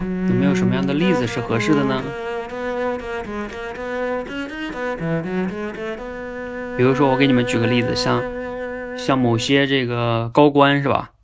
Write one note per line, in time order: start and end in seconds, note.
0.00 0.99 F#3
0.99 1.24 B3
1.24 1.49 A#3
1.49 1.99 G#3
2.00 2.50 A#3
2.50 3.00 B3
3.00 3.25 A#3
3.25 3.50 G#3
3.50 3.75 A#3
3.75 4.25 B3
4.28 4.49 C#4
4.49 4.73 D#4
4.73 4.98 B3
4.99 5.24 E3
5.24 5.49 F#3
5.49 5.74 G#3
5.75 5.98 A3
5.98 9.48 B3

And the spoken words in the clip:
有没有什么样的例子是合适的呢？比如说，我给你们举个例子，像像某些这个高官是吧？